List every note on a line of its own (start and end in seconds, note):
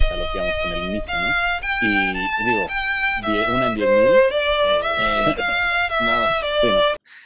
0.00 1.06 D#5
1.07 1.61 F5
1.61 2.14 G5
2.14 2.67 A5
2.68 3.22 G5
3.22 3.75 E5
3.79 4.31 C5
4.31 4.81 D5
4.81 5.35 E5
5.37 5.89 F5
5.89 6.42 E5
6.42 6.95 D5